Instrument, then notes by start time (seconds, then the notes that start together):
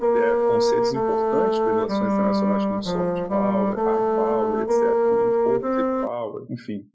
bassoon
0.00 A#3
0.93 A3
1.87 G3
2.84 F3
3.28 G3
3.75 A3
4.66 A#3
5.61 C4